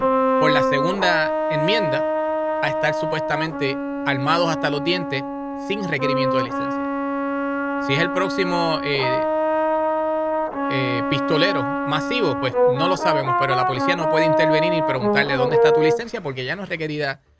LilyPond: \new Staff \with { instrumentName = "trombone" } { \time 4/4 \tempo 4 = 120 c'2 dis'2~ | dis'2. cis'4~ | cis'1 | c'4 cis'2.~ |
cis'2 dis'2~ | dis'4 cis'2.~ | cis'4 b8 cis'8 dis'8 f'8 fis'8 cis'8 | dis'2 gis8 cis'16 b16 ais4 | }